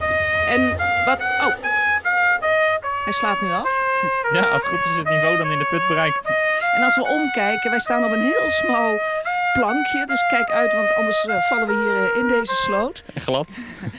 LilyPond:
\new Staff \with { instrumentName = "trumpet" } { \time 4/4 \tempo 4 = 149 dis''2 f''4 fis''4 | gis''4 f''4 dis''4 cis''4~ | cis''4 c''4. ais'4 cis''8~ | cis''8 dis''4 cis''2 dis''8~ |
dis''8 f''4 fis''2 dis''8~ | dis''2. f''4 | fis''4 f''4 dis''2 | f''4 ais'2 c''4 | }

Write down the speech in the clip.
En wat... Oh, hij slaat nu af. Ja, als het goed is, is het niveau dan in de put bereikt. En als we omkijken, wij staan op een heel smal plankje. Dus kijk uit, want anders uh, vallen we hier in deze sloot. Glad.